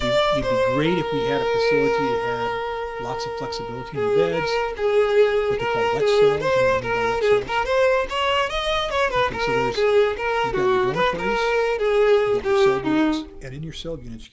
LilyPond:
\new Staff \with { instrumentName = "violin" } { \time 4/4 \tempo 4 = 145 d''4 c''4 ais'2~ | ais'1~ | ais'4. gis'4 ais'4 gis'8~ | gis'4. ais'4 gis'4 c''8~ |
c''8 ais'4 gis'8 ais'8 c''4 cis''8~ | cis''8 dis''4 cis''8 b'8 ais'4 gis'8~ | gis'8 ais'4 fis'4 b'8 ais'4~ | ais'8 gis'4. g'4 dis'4 | }